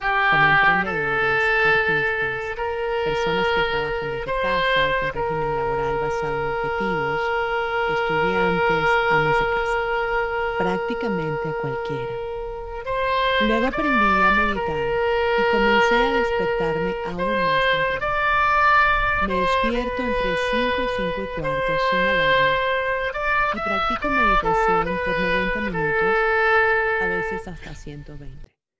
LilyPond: \new Staff \with { instrumentName = "oboe" } { \time 4/4 \tempo 4 = 70 g'4 a'2 ais'4~ | ais'4 c''4 ais'2~ | ais'1~ | ais'2. c''4 |
d''4 ais'2. | c''4 d''4. c''8 b'4~ | b'4 c''2 d''8 e''8 | d''8 a'8 b'4 a'2 | }